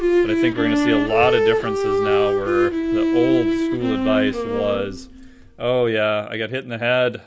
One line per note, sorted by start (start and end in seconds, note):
0.00 0.27 F4
0.27 0.54 E4
0.56 1.08 D4
1.08 1.62 A4
1.63 2.44 G4
2.46 2.71 F4
2.71 3.79 E4
3.79 4.33 C4
4.33 4.87 A#3